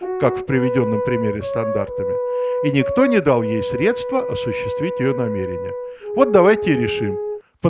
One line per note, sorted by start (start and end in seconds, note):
0.01 0.47 F#4
0.47 1.39 B4
1.39 1.85 C#5
1.86 2.77 B4
2.77 3.23 C#5
3.26 6.00 B4
6.00 7.39 G#4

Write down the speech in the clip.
как в приведенном примере стандартами, и никто не дал ей средства осуществить ее намерения. Вот давайте и решим, по